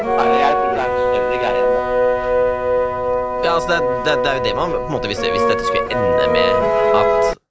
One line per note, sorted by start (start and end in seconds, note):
0.00 0.75 A#3
0.00 6.59 F#4
0.00 0.75 C#5
0.00 0.77 F#5
0.77 5.16 B3
0.77 5.15 B4
0.77 5.15 D#5
5.15 5.88 A#3
5.15 5.87 C#5
5.15 5.88 C#5
5.87 6.23 B3
5.87 7.33 B4
5.87 6.60 D#5
6.23 6.60 A#3
6.60 7.33 G#3
6.60 7.33 G#4
6.60 7.33 E5